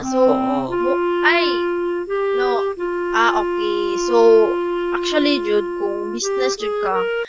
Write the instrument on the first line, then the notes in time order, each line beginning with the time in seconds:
clarinet
0.00 C4
0.68 F4
2.06 G4
2.76 F4
6.21 G4
6.57 G#4
6.91 A#4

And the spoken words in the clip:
na. So, oo. Mo, ay, no, ah, okay. So, actually, Jud, kung business, Jud ka,